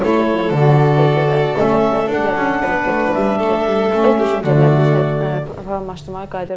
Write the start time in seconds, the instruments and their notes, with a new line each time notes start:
0.00 double bass A3, saxophone E4, violin A4, clarinet C#5
0.51 double bass D3, saxophone F#4, clarinet D5
1.55 double bass A3, saxophone C#4, clarinet E5
2.07 double bass D4, saxophone D4, clarinet F#5
2.35 double bass C#4
2.61 double bass B3, violin B4
2.87 double bass A3
3.13 double bass G3, clarinet E5
3.38 double bass A3, violin A4
3.65 double bass G3
3.90 double bass A3, saxophone C#4
4.17 violin G4
4.43 double bass D3, saxophone A3, violin F#4, clarinet D5